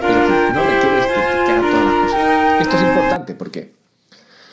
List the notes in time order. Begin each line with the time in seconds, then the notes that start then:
0.00 D4 F4 A#4 F5
0.29 G5
0.54 E4 G4 C5
1.07 F4 G#5
1.61 D4 A#4 A#5
2.11 D#4 G5
2.65 C4 C5 G#5